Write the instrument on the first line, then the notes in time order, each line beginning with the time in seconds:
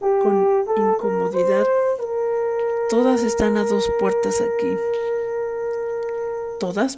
horn
0.01 G4
0.67 A4
1.00 A#4
1.32 C5
1.98 A#4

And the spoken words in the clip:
con incomodidad. Todas están a dos puertas aquí. ¿Todas?